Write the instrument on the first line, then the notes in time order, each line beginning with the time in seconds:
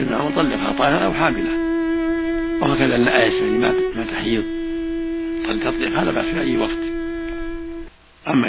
viola
0.04 C#4
0.98 E4
2.93 F#4
3.93 E4